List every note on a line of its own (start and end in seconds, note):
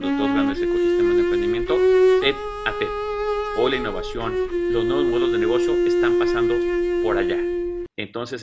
0.00 0.55 C#4
0.55 1.66 F4
1.66 2.20 F#4
2.20 4.16 G#4
4.21 4.49 F#4
4.49 7.86 F4